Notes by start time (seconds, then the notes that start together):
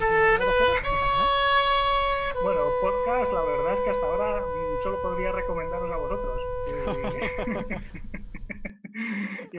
0.00 A4
0.39 B4
0.83 C#5
2.34 B4